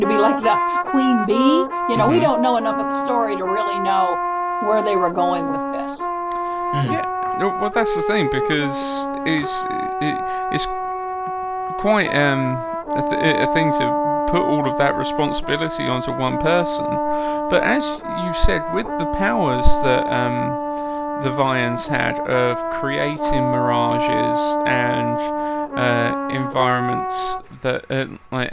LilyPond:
\new Staff \with { instrumentName = "trombone" } { \time 4/4 \tempo 4 = 70 cis'8 f'8 fis'8 c'8 f'8 dis'8 cis'4 | f'2 cis'4 f'4 | fis'4 gis'4 cis'4 fis'4~ | fis'2 e'4 d'4~ |
d'2 e'4 d'4~ | d'4 e'4 d'2~ | d'4 e'8 d'8 e'4 d'4~ | d'2 cis'4 fis'4 | }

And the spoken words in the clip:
to be like the queen bee? You know, we Mhm. don't know enough of the story to really know where they were going with this. Yeah, well, that's the thing because it's it, it's quite um a, th- a thing to put all of that responsibility onto one person. But as you said, with the powers that um the Vians had of creating mirages and uh, environments that uh, like